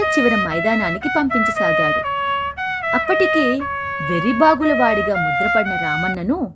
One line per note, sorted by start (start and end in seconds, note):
0.00 0.49 D#5
0.49 1.00 E5
1.01 1.26 F#5
1.29 1.55 E5
1.55 2.03 D#5
2.03 2.54 C#5
2.56 2.82 F#5
2.82 3.05 E5
3.05 3.57 D#5
3.60 4.60 C#5
4.60 5.11 D#5
5.14 5.64 F5
5.64 6.14 F#5